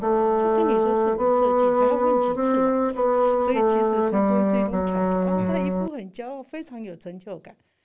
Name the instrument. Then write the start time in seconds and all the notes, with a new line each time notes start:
bassoon
0.00 A3
1.17 B3
2.35 C4
2.95 B3
3.53 A3
4.11 G3
4.71 F#3